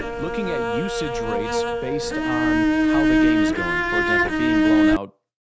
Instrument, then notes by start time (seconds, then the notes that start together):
cello
0.00 A#3
2.11 D#4
3.56 F4
4.28 D#4